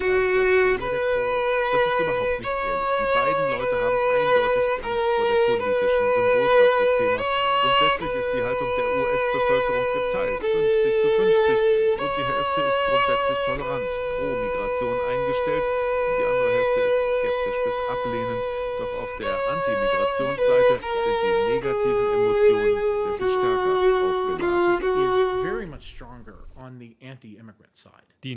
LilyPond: \new Staff \with { instrumentName = "violin" } { \time 4/4 \tempo 4 = 75 fis'4 b'2 cis''4~ | cis''8 b'4. ais'4 b'4~ | b'4 cis''4 b'2~ | b'4 a'2 cis''4~ |
cis''4 b'2.~ | b'1 | cis''4. b'8 ais'4 gis'4~ | gis'4 fis'4. f'8 fis'4 | }